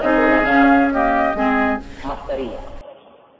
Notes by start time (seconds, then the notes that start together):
0.00 C4 D#4 G#4 D#5
0.45 C#4 F5
0.91 A#3 G4 D#5
1.34 G#3 C4 G#4